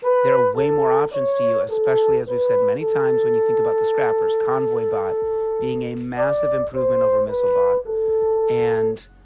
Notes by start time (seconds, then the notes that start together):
0.02 B4
0.54 A4
1.11 C#5
1.68 A4
2.27 B4
2.79 A4
6.16 D5
6.73 C5
7.28 B4
7.85 A4